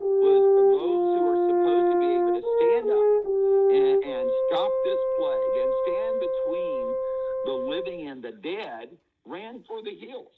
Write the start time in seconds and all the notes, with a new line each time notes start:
0.00 G4
0.79 F4
2.43 A#4
2.81 G#4
3.24 G4
4.05 C5